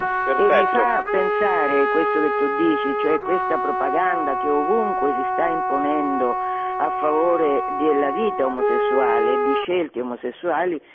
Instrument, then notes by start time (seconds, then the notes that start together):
trombone
0.00 F#4
1.06 G#4
3.20 F#4
8.58 G#4